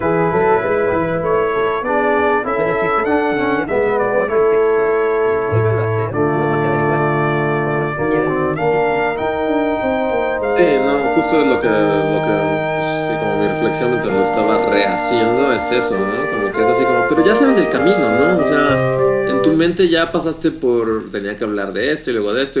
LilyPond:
<<
  \new Staff \with { instrumentName = "trumpet" } { \time 4/4 \tempo 4 = 98 b'2 cis''4 d''4 | e''4 fis''4 e''8 d''8 cis''4~ | cis''2 d''2~ | d''2 f''4 g''4~ |
g''4 f''2 g''4~ | g''2. f''4~ | f''2 d''4 f''4 | d''8 dis''8 f''4 dis''4 d''4 | }
  \new Staff \with { instrumentName = "horn" } { \time 4/4 gis'8 a'8 b'4. a'8 gis'4 | a'2 b'4 a'4~ | a'2 f'2~ | f'4 fis'4 ais'2 |
c''2 ais'2~ | ais'1~ | ais'2. c''4 | ais'4 d''4. c''4 b'8 | }
  \new Staff \with { instrumentName = "trombone" } { \time 4/4 e'2. d'4 | e'4 d'8 cis'8 b4 e'4~ | e'2 a2~ | a4 ais8 c'8 d'4 dis'4~ |
dis'2 d'4 dis'4~ | dis'2. d'4~ | d'2 g'4 f'4~ | f'8 g'8 gis'4 g'2 | }
  \new Staff \with { instrumentName = "tuba" } { \time 4/4 e8 fis8 gis8 e8 a4 b4 | cis'4 d'4 gis4 a4~ | a4 a,4 d2~ | d4 dis4 ais4 dis'8 d'8 |
c'8 ais8 gis4 ais4 dis4~ | dis2. ais4~ | ais2. a4 | ais4. b8 c'8 c8 g4 | }
>>